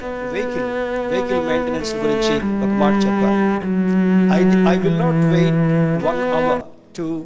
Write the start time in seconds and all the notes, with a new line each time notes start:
0.00 B3
1.80 A3
2.41 G3
3.62 F#3
4.82 E3
6.00 B3